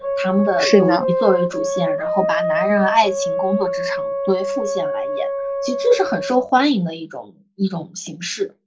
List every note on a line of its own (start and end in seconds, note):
0.00 1.00 C#5
1.00 1.50 C5
1.50 1.98 C#5
1.98 2.98 D#5
3.00 6.49 C#5